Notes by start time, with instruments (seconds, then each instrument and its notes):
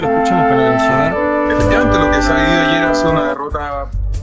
0.00 bassoon A3, clarinet C4, oboe A4, flute F5
0.58 flute E5
1.11 bassoon B3, clarinet D4, flute D5
1.70 oboe G4
2.21 bassoon C4, flute E5
2.82 bassoon B3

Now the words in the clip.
lo escuchemos con atención. A ver. Efectivamente, lo que se ha vivido ayer ha sido una derrota.